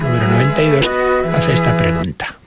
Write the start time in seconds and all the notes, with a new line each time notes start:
0.00 E3 G#4 B4 E5
0.19 F#3
0.42 G#3
0.62 A3
0.82 B3 F#4 D#5
1.21 E3 G#4 E5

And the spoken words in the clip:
Número 92 hace esta pregunta.